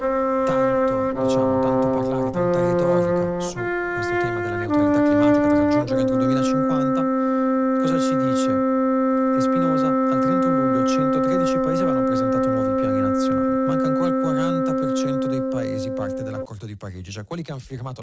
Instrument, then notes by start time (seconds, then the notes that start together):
bassoon
0.00 C4
1.14 C3
2.33 F3
3.55 F4
4.67 D4
5.86 C4